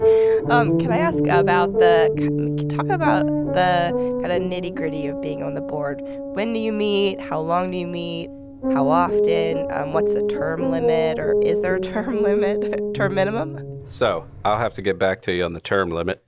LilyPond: \new Staff \with { instrumentName = "tuba" } { \time 4/4 \tempo 4 = 139 a4 d8 e8 f8 d8 g4 | a4 d2 d'4 | cis'4 b4 fis4 cis'4~ | cis'1~ |
cis'1 | c'4 gis4 cis'4 gis4 | cis'8 c'8 ais4 gis4 fis4 | gis2 cis2 | }